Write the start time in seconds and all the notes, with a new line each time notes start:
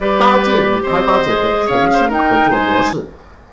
0.00 G3 G4 B4 D5
0.82 C4 C5 D#5
1.26 G#3 G#4
1.66 C#4 C#5 F5
1.92 C5
2.08 D#4 A#4 G5
2.50 G#3 C5 G#5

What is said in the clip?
搭建与开发者的全新合作模式。